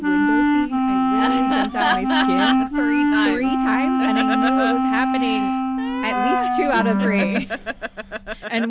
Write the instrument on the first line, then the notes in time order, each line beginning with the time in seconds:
clarinet
0.00 D4
0.68 C4
1.71 B3
2.01 C4
2.70 D4
3.39 C4
6.07 B3
6.74 G3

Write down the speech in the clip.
window scene, I literally jumped out of my skin Three times. three times, and I knew it was happening at least two out of three. and